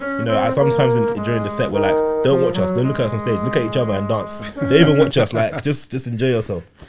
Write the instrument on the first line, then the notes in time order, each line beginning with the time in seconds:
bassoon
0.00 C#4
0.27 C4
0.58 A#3
1.15 G#3
1.71 D#3
2.29 F3
2.53 F#3
2.82 G#3
4.55 C#4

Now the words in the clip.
You know, I sometimes in, during the set we're like, don't watch us, don't look at us on stage, look at each other and dance. Don't even watch us, like just just enjoy yourself.